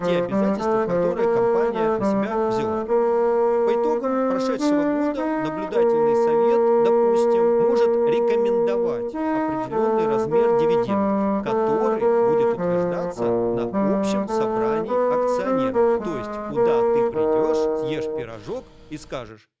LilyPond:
\new Staff \with { instrumentName = "bassoon" } { \time 4/4 \tempo 4 = 105 f8 g8 a8 f8 ais4 a8 g8 | a4 ais2 c'4 | d'4 dis'4 ais2~ | ais1 |
dis'4 a4 ais4 g4 | a4 ais4 f4 ais,4 | g4 a4 b4 c'8 ais8 | gis4 ais4 dis2 | }